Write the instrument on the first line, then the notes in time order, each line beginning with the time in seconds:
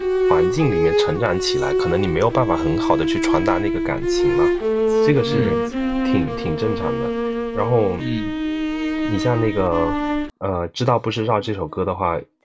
viola
0.00 F#4
0.58 G#4
1.15 F#4
2.30 E4
4.02 F4
4.60 A3
5.14 A#3
5.71 C4
6.27 A#3
7.98 D#4
9.70 D4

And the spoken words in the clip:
环境里面成长起来，可能你没有办法很好的去传达那个感情嘛，这个是挺挺正常的。然后，嗯，你像那个呃，知道不知道这首歌的话，